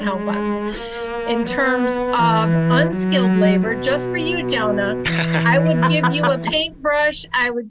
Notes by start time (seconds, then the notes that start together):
0.00 G#3
0.76 A#3
1.46 B3
2.18 E3
2.90 F#3
3.66 B2
5.05 E3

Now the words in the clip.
help us in terms of unskilled labor, just for you, Jonah, I would give you a paintbrush. I would